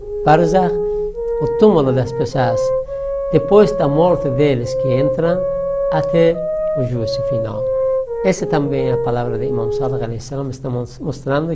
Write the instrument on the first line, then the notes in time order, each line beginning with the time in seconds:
horn
0.00 G#4
1.13 A#4
1.72 G#4
2.01 A#4
2.31 C5
2.85 C#5
4.61 C5
5.19 C#5
6.33 D#5
6.92 C#5
7.51 C5
8.06 A#4
8.36 G#4
8.62 A#4
9.22 G#4